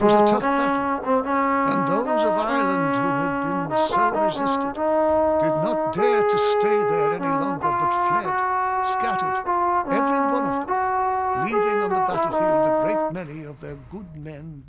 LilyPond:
\new Staff \with { instrumentName = "trombone" } { \time 4/4 \tempo 4 = 146 gis4 cis'4. c'8 cis'4~ | cis'4 dis'4 cis'2~ | cis'4 dis'8 f'8 dis'8 cis'4 dis'8~ | dis'2~ dis'8 gis'4.~ |
gis'4. cis'4 f'4. | fis'2. f'4 | cis'2 fis'2 | gis'4 fis'8 e'8 dis'2 | }